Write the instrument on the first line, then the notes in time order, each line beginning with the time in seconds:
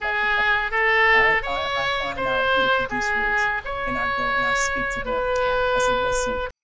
oboe
0.00 G#4
0.71 A4
1.42 C#5
2.16 C5
2.89 G#4
3.64 C#5
5.05 B4